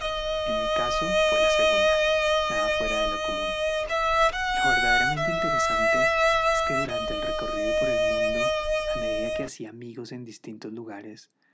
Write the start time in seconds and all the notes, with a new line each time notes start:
0.00 D#5
3.89 E5
4.32 F#5
5.16 E5
6.88 D#5